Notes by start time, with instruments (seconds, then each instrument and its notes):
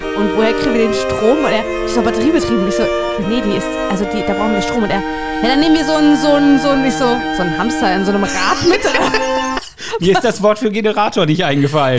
0.00 cello D#4, viola G4, violin A#4 D#5
0.37 cello D4
0.78 cello C4, violin C5
1.18 cello A#3
1.56 cello A3
1.63 viola F4
2.40 cello A#3, violin A#4 D5
3.21 cello C4, viola D#4, violin D#5
3.99 cello A#3, viola D4, violin F5
4.78 cello D#4, viola D#4, violin G5
5.60 cello D#3
7.21 cello D#4
7.97 cello C#4
8.81 cello C4, violin C5 A5